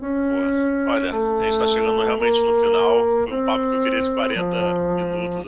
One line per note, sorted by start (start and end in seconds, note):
0.00 1.09 C#4
1.11 2.19 A3
2.19 3.28 A#3
3.29 4.35 C4
4.35 5.43 F3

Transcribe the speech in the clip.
Boa. Olha, a gente está chegando realmente no final. Foi um papo que eu queria de 40 minutos